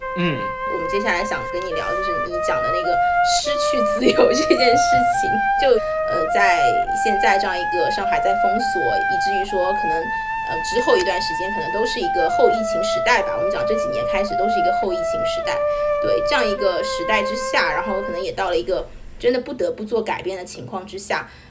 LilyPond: \new Staff \with { instrumentName = "flute" } { \time 4/4 \tempo 4 = 105 c''2. d''4 | dis''4 f''4 d''4 dis''4 | f''4 g''4 dis''4 f''4 | g''4 gis''4 f''4 g''4~ |
g''8 gis''4 a''2~ a''8~ | a''4 g''8 f''8 e''4 d''4~ | d''4 f''4 e''4 d''4~ | d''4 c''2. | }